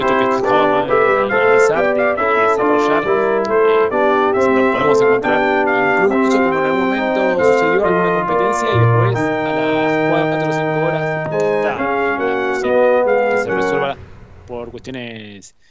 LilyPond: <<
  \new Staff \with { instrumentName = "trumpet" } { \time 4/4 \tempo 4 = 138 c''4 d''4 e''4 f''4 | g''8 f''8 e''4 d''2 | c''4 d''4 e''4. f''8 | g''4 f''4 e''8 f''8 g''4~ |
g''4 f''4 dis''4 d''4~ | d''4 g''2.~ | g''2 gis''4 f''4 | fis''4 dis''4 f''4 fis''4 | }
  \new Staff \with { instrumentName = "horn" } { \time 4/4 g'2 b'4 c''4 | d''4 a'2 ais'4 | a'4 g'2 a'4 | g'1 |
c''2 a'4 ais'4~ | ais'1~ | ais'2 c''4 gis'4 | fis'2 gis'4 ais'4 | }
  \new Staff \with { instrumentName = "trombone" } { \time 4/4 e'4 d'4 g'4 a'4 | g'4 e'4 f'4 e'4~ | e'4 d'4 c'2 | d'2 c'2 |
dis'4 c'4 f'2~ | f'4 dis'2.~ | dis'2. cis'4~ | cis'4 b2 cis'4 | }
  \new Staff \with { instrumentName = "tuba" } { \time 4/4 c'4 b4 a8 g8 a4 | b4 cis'4 d'4 g4 | a4 b4 c'4 a4 | b2 c'2~ |
c'4 a4 f4 ais4 | ais,4 dis2.~ | dis2 gis4 cis'4 | ais4 b4 gis4 fis4 | }
>>